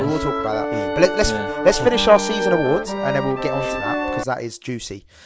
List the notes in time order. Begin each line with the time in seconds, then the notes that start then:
0.00 C#4 E4 A4 E5
0.50 D4 F#5
1.47 D3
1.91 G3 A#4 G5
2.38 A#3
2.61 A3 C5
2.85 G3 G4 D5 A#5
3.35 C4 D#5 A5
3.81 D4 F#4 D5
4.02 C5